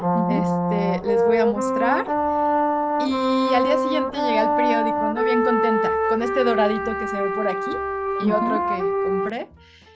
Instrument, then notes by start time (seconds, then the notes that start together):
trombone
0.00 F3
1.02 A#3
1.53 C4
2.06 D4
3.09 C4
4.13 D4
5.15 A4
6.20 G4
8.28 F4
8.78 G4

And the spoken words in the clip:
Este, les voy a mostrar. Y al día siguiente llegué al periódico, ¿no? Bien contenta, con este doradito que se ve por aquí y otro que compré.